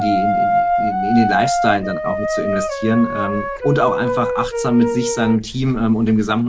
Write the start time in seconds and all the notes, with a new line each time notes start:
0.00 F5
0.90 F#5
1.33 F5
1.81 D#5
2.69 C#5
3.60 B4
4.50 A#4